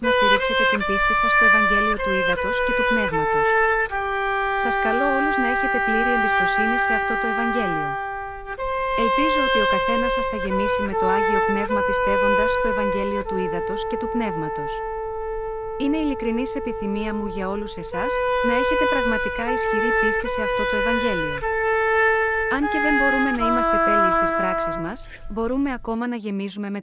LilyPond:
\new Staff \with { instrumentName = "oboe" } { \time 4/4 \tempo 4 = 77 b'8 c''8 d''4. c''8 b'4 | a'4 g'2.~ | g'2. c''4~ | c''4. b'8 a'4 b'4~ |
b'4 a'2.~ | a'2. b'4~ | b'4 a'4 b'4. a'8~ | a'4 gis'4 e'2 | }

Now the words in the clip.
να στηρίξετε την πίστη σας στο Ευαγγέλιο του Ήδατος και του Πνεύματος. Σας καλώ όλους να έχετε πλήρη εμπιστοσύνη σε αυτό το Ευαγγέλιο. Ελπίζω ότι ο καθένας σας θα γεμίσει με το άγιο πνεύμα πιστεύοντας στο Ευαγγέλιο του Ήδατος και του Πνεύματος. Είναι ειλικρινή επιθυμία μου για όλους εσάς, να έχετε πραγματικά ισχυρή πίστη σε αυτό το Ευαγγέλιο. Αν και δεν μπορούμε να είμαστε τέλειοι στις πράξεις μας, μπορούμε ακόμα να γεμίζουμε με